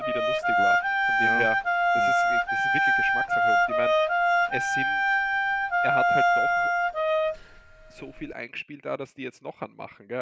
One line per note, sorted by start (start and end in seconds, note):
0.00 0.41 D#5
0.41 0.81 F5
0.81 1.63 G5
1.64 2.45 F5
2.45 3.27 G5
3.27 3.68 F5
3.68 4.08 D#5
4.08 4.49 F5
4.49 5.70 G5
5.70 6.92 F5
6.93 7.33 D#5